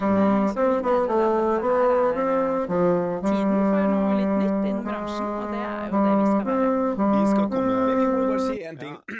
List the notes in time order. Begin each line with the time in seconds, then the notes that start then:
0.00 G3
0.55 C4
0.82 B3
1.07 A3
1.60 B3
2.14 C4
2.68 F3
3.21 G3
4.84 G#3
5.90 G3
6.43 C4
6.96 G3
7.49 C4